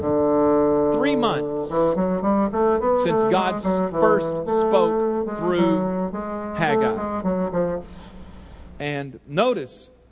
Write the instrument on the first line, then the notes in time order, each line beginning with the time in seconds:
bassoon
0.00 D3
1.69 E3
1.95 F#3
2.21 G3
2.52 A3
2.80 B3
3.07 A3
3.33 G#3
3.63 F#3
3.91 E3
4.45 A3
5.25 G#3
5.57 F#3
6.11 G#3
6.66 A3
6.95 G#3
7.22 F#3
7.52 F3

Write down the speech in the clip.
Three months since God first spoke through Haggai. And notice